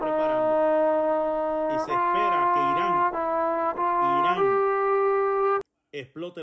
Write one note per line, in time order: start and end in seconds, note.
0.00 1.88 D#4
1.89 3.12 F4
3.12 3.75 E4
3.76 4.36 F4
4.36 5.61 G4